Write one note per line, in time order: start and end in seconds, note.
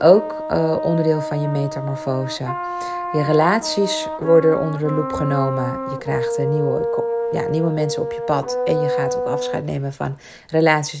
0.00 2.40 D#4
2.45 3.61 F4
3.61 4.21 D#4
4.23 4.82 C#4
4.82 6.02 C4
6.02 8.42 A#3
8.44 9.64 B3